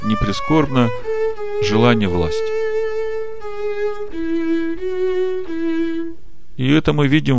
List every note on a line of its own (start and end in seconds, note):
0.00 0.32 D5
0.32 0.66 C#5
0.68 1.02 B4
1.03 1.35 A4
1.35 2.03 G#4
2.03 3.40 A4
3.40 4.08 G#4
4.12 4.77 E4
4.77 5.45 F#4
5.47 6.15 E4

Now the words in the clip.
ни прискорбно, желание власти. И это мы видим